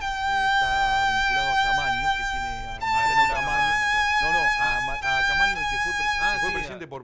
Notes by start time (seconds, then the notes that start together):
0.00 G5
2.81 A5
3.35 G#5
5.02 G5
5.55 G#5